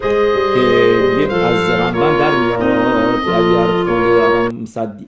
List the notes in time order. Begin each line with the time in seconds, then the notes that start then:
0.00 G#3 G#4 C5 D#5
0.34 G3
0.64 G#3
0.98 G3
1.28 F3 A4 F5
1.92 A#3 F4 A#4 C#5
2.56 C4 D#4 D#5
3.23 F3 F4 A4
3.85 A#3 A#4 C#5